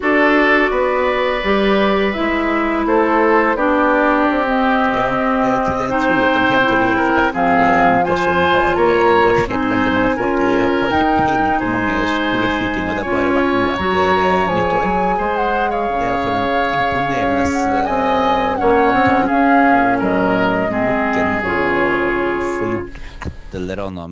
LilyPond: <<
  \new Staff \with { instrumentName = "flute" } { \time 4/4 \tempo 4 = 84 d''2. e''4 | c''4 d''4~ d''16 dis''4.~ dis''16~ | dis''16 g''2 f''4 gis''8.~ | gis''16 ais''4 gis''2 g''8.~ |
g''16 gis''2. ais''8.~ | ais''16 gis''4~ gis''16 fis''8 f''2~ | f''8 fis''8 gis''4 fis''4 f''4 | dis''2 cis''2 | }
  \new Staff \with { instrumentName = "oboe" } { \time 4/4 a'4 b'2. | a'4 g'2.~ | g'16 c''4. ais'8 gis'4 c''8.~ | c''16 cis''4 c''4 ais'4.~ ais'16~ |
ais'16 c''2 cis''4.~ cis''16~ | cis''4~ cis''16 c''8. cis''2~ | cis''4 dis''4 cis''4 gis'4 | ais'4 gis'2. | }
  \new Staff \with { instrumentName = "clarinet" } { \time 4/4 fis'2 g'4 e'4~ | e'4 d'4~ d'16 c'4.~ c'16~ | c'16 dis'4 e'4 c'4 f'8.~ | f'4~ f'16 dis'4 f'4 dis'8.~ |
dis'2~ dis'16 f'4 fis'8.~ | fis'16 gis'2.~ gis'8.~ | gis'2 cis'2~ | cis'4 c'4 f'2 | }
  \new Staff \with { instrumentName = "bassoon" } { \time 4/4 d'4 b4 g4 gis4 | a4 b4 c'2~ | c'2~ c'16 f4.~ f16~ | f16 ais4 c'4 cis'4 dis'8.~ |
dis'16 gis2 cis'4 fis8.~ | fis16 f8 fis8 gis4 cis4.~ cis16 | cis'4 c'4 ais8 c'8 cis'4 | fis4 gis4 cis2 | }
>>